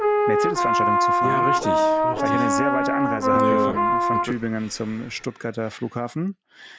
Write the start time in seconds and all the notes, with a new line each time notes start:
0.00 G#4
0.54 F4
1.62 D#4
2.17 C#4
3.19 C4
3.74 F4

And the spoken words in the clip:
Mercedes-Veranstaltung zu fahren. Ja, richtig, weil ich richtig. eine sehr weite Anreise habe Ja. von, von Tübingen zum Stuttgarter Flughafen.